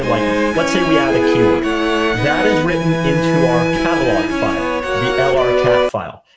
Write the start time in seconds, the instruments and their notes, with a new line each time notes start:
0.00 cello G#3, viola D#4, violin C5 G#5
0.53 cello C#4, viola E4, violin C#5
1.08 cello B3, violin G#4
1.62 cello A3, violin C#5 F#5
2.14 cello B3, viola D#4, violin B4
2.67 cello E3, viola E4, violin G#5
3.77 cello E4
4.04 cello D#4
4.29 cello C#4, violin C#5
4.56 cello B3
4.82 cello A#3, viola F#4, violin F#5
5.37 cello B3, violin B4 D5